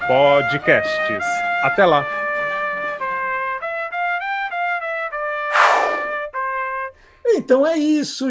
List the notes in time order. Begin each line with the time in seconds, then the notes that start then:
0.00 F5
0.62 D#5
1.19 F5
1.79 D5
2.99 C5
3.61 E5
3.91 F5
4.20 G5
4.50 F5
4.80 E5
5.11 D5
6.33 C5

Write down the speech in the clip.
podcasts. Até lá! Então é isso,